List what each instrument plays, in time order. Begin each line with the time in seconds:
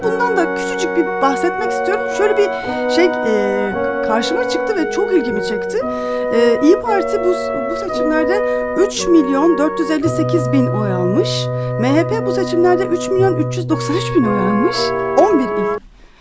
0.00 tuba F#3, trombone C#4, horn A#4, trumpet F#5
1.05 trombone F#4
1.57 tuba A#3, horn C#5
2.10 trombone E4
2.63 tuba B3, trombone D#4, horn B4
3.71 tuba A#3, trombone C#4, horn C#5
4.21 horn B4
4.74 tuba G#3, trombone F#4, horn A#4
5.29 tuba F#3
5.79 tuba B3, horn B4, trumpet D#5
6.83 tuba A#3, horn C#5, trumpet E5
7.87 tuba B3, horn B4, trumpet D#5
8.94 tuba F#3, horn A#4, trumpet C#5
10.00 tuba B2, horn B4, trumpet D#5
12.09 tuba B3
13.17 tuba B2
13.68 horn A#4, trumpet C#5
14.20 tuba B3, trombone F4, horn G#4
14.73 tuba A#3, trombone E4, horn G4
15.28 tuba G#3, horn G#4